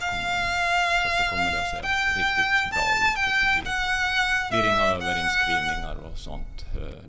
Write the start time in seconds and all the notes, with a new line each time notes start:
0.00 F5
1.82 G5
2.71 A5
3.15 G5
3.65 F#5
4.51 E5
5.00 F#5